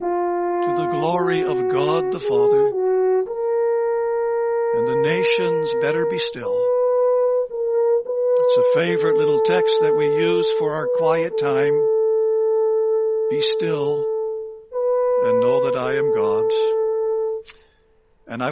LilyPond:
\new Staff \with { instrumentName = "horn" } { \time 4/4 \tempo 4 = 110 f'2 fis'2 | gis'4 fis'4 ais'2~ | ais'2.~ ais'8. b'16~ | b'4.~ b'16 ais'4 b'4~ b'16~ |
b'16 a'2.~ a'8 b'16~ | b'8. a'2.~ a'16~ | a'2. b'4~ | b'4 a'2. | }